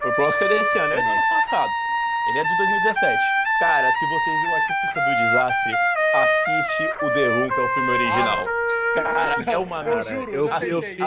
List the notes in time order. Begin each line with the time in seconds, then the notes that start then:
0.00 D5
0.96 A5
1.47 A#5
2.43 A5
2.95 G5
3.45 A5
3.95 A#5
4.45 A5
4.69 G5
4.95 F5
5.48 G5
5.72 F5
5.95 D#5
6.45 F5
6.68 D#5
6.98 D5
7.49 C5
8.45 A#4